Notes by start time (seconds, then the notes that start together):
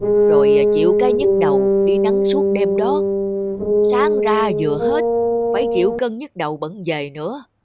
0.00 G#3
1.19 G3
3.60 G#3
4.78 A#3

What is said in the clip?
Rồi chịu cái nhức đầu đi nắng suốt đêm đó. Sáng ra vừa hết. Phải chịu cân nhức đầu bận về nữa.